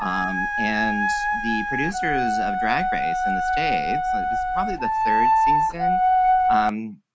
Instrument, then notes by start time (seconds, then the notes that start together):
flute
0.00 G#5
1.91 F#5
4.77 A5
5.77 F#5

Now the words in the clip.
Um, and the producers of Drag Race in the States, it was probably the third season. Um,